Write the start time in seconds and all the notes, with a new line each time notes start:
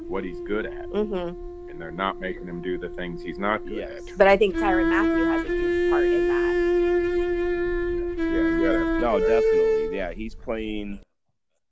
0.00 F4
4.54 E4
5.46 F4
8.17 E4
9.09 A4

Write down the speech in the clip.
what he's good at, Mm-hmm. and they're not making him do the things he's not good Yes. at. But I think Tyrann Mathieu has a huge part in that. Yeah, yeah you gotta have. something No, back there. definitely. Yeah, he's playing